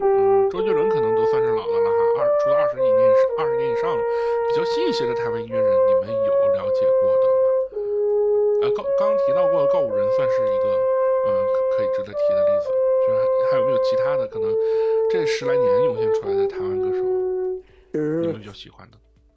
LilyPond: \new Staff \with { instrumentName = "horn" } { \time 4/4 \tempo 4 = 109 g'4 a'2 ais'4 | d''4 c''4 ais'2~ | ais'2 c''4 cis''4 | c''2 gis'2 |
cis''2 c''2~ | c''2 d''4 c''4~ | c''2 a'2 | b'4 a'8 g'8 fis'2 | }